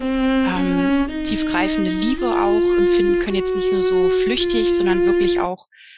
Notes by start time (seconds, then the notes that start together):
0.00 C4
0.55 C#4
1.08 D#4
2.17 F4
3.27 F#4
4.36 F4